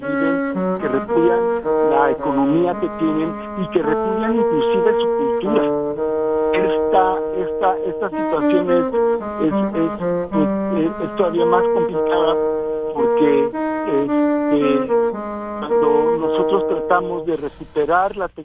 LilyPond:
\new Staff \with { instrumentName = "bassoon" } { \time 4/4 \tempo 4 = 111 cis'4 fis8 gis8 ais4 dis4 | cis4 gis2 a4 | ais2 d4 dis4~ | dis2. dis'8 d'8 |
c'8 ais8 gis8 g8 gis8 f8 g4 | gis4 ais4 dis2 | ais4 dis'4 d'4 c'8 ais8 | gis4 ais4 dis2 | }